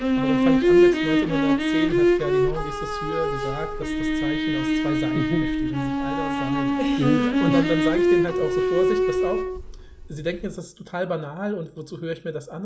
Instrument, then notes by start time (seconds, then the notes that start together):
viola
0.00 C4
0.62 F4
0.93 D#4
1.29 C#4
1.58 D#4
1.91 F4
2.19 F#4
2.55 G#4
3.81 D#4
5.73 C#4
7.00 B3
7.31 C#4
7.62 D#4
7.94 F4
8.29 F#4